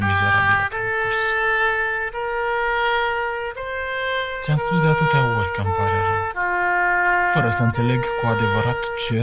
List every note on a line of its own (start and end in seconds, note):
0.00 0.70 G4
0.71 2.12 A4
2.13 3.54 A#4
3.55 4.56 C5
4.56 5.62 A#4
5.64 6.34 A4
6.34 7.73 F4
7.73 9.14 A#4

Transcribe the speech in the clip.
mizerabilă te-am pus. Ți-am spus de atâtea ori că îmi pare rău, fără să înțeleg cu adevărat ce